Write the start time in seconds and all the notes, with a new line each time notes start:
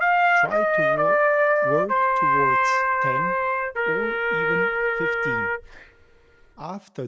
0.00 F5
0.50 D#5
0.97 D5
1.89 C5
3.75 A#4